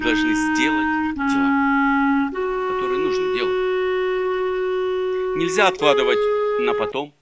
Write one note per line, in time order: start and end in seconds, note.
0.00 1.13 D#4
1.15 2.31 C#4
2.31 5.77 F#4
5.78 6.92 G#4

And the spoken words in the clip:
должны сделать дела, которые нужно делать. Нельзя откладывать на потом,